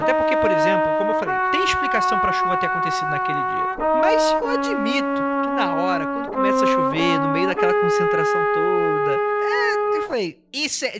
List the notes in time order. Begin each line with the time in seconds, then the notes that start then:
0.00 D#4
1.25 F#4
3.80 D#4
4.42 C#4
6.33 C4
6.97 C#4
7.56 G#4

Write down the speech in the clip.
Até porque, por exemplo, como eu falei, tem explicação pra chuva ter acontecido naquele dia. Mas eu admito que na hora, quando começa a chover, no meio daquela concentração toda, é, eu falei, isso é.